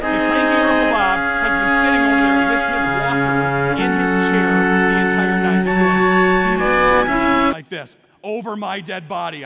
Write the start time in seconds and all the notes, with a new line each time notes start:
0.00 C4 D#4 G#4 D#5
0.96 C#4 F5
2.85 C#3
3.77 F#3 A4 F#5
5.65 F#4 C#5 A5
6.57 B3 D5 G#5
7.07 C#4 E4 E5